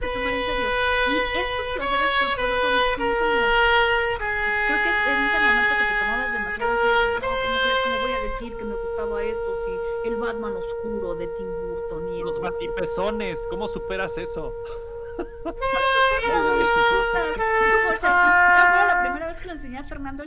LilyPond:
\new Staff \with { instrumentName = "oboe" } { \time 4/4 \tempo 4 = 100 b'2. cis''4 | b'4 ais'2 gis'4~ | gis'2. ais'4 | c''2 ais'2~ |
ais'1~ | ais'1~ | ais'2 c''4 ais'4~ | ais'4 a'4 f'2 | }